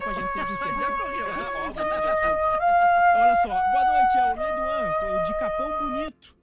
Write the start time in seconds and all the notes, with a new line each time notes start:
0.00 C#5
1.75 D#5
2.59 F5
3.48 F#5
4.36 D#5